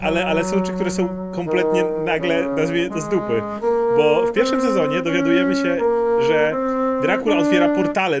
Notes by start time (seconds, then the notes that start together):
0.01 F#3
1.45 D#3
2.17 C#3
2.89 G#3
3.60 A#3
4.35 C4
5.04 C#4
5.78 A#3
6.50 C4
7.25 D4